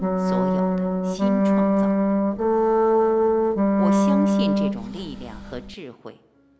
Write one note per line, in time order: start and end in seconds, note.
0.00 1.17 F#3
1.17 2.34 G3
2.37 3.55 A3
3.55 4.72 G3